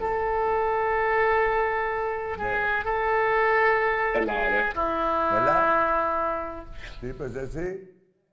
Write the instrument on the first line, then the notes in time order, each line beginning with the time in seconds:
oboe
0.00 A4
2.37 G#4
2.84 A4
4.26 G#4
4.74 E4